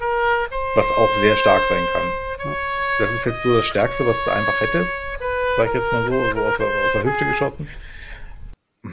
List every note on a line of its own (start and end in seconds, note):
0.00 0.47 A#4
0.50 2.38 C5
2.38 3.26 C#5
3.26 3.73 D#5
3.77 5.18 C#5
5.20 5.65 B4
5.65 6.10 A#4
6.10 6.34 C5
6.35 6.58 A#4
6.59 7.04 C5
7.04 7.51 G#4